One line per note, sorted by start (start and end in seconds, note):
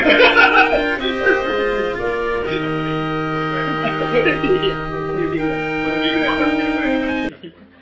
0.00 0.47 D4
0.00 0.49 F4
0.00 0.98 A#4
0.00 0.51 F5
0.47 0.71 D#4
0.47 0.74 D#4
0.47 0.99 G5
0.74 0.97 D4
0.74 0.99 F4
0.97 1.21 C4
0.97 1.45 G4
0.97 1.96 C5
0.97 1.97 D#5
1.21 1.46 A#3
1.45 1.95 G#3
1.45 2.42 F4
1.98 2.46 A#3
1.98 4.89 A#4
1.98 2.45 D5
2.45 5.86 D#3
2.45 5.38 G4
2.45 5.38 D#5
4.89 5.37 G4
5.37 7.29 D#4
5.37 6.83 A#4
5.37 7.07 G5
5.86 6.34 D#4
6.36 6.83 D4
6.83 7.29 C4
6.83 7.29 C5
7.07 7.29 G#5